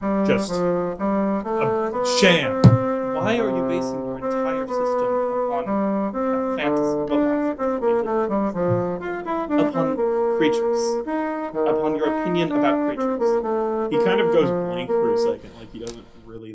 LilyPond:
\new Staff \with { instrumentName = "bassoon" } { \time 4/4 \tempo 4 = 125 g4 f4 g4 a4 | b4 c'2 c4~ | c8. c'4 b2 g16~ | g8. c'4 d4 d'4 c'16~ |
c'16 ais8 a8 g8 f4 f'8 e'8 d'16~ | d'16 c'8 ais2~ ais16 dis'4 | dis4 dis'4 d'4 c'8 ais8 | a4 ais4 f4 ais4 | }